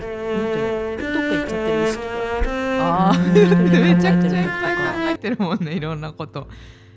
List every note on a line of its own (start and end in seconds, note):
0.00 0.98 A3
1.00 1.47 D4
1.47 1.94 A3
1.94 2.43 A#3
2.44 2.93 C4
2.95 4.43 F3
4.45 4.94 F4
4.94 5.16 E4